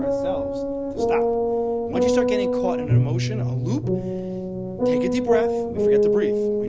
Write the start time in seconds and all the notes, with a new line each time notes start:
0.00 C#4
0.97 A#3
1.93 B3
2.89 B2
3.85 F#3
4.78 B3
5.26 A#3
5.74 G#3